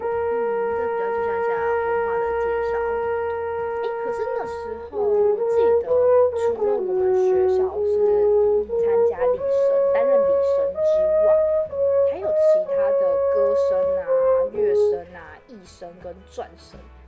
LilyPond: \new Staff \with { instrumentName = "horn" } { \time 4/4 \tempo 4 = 128 ais'1~ | ais'1~ | ais'2~ ais'8 gis'4 ais'8~ | ais'8 b'4 ais'8 gis'8 fis'4.~ |
fis'8 gis'2 ais'4 b'8 | cis''2. dis''4~ | dis''4 cis''4 dis''4 cis''4~ | cis''2 c''4 gis'4 | }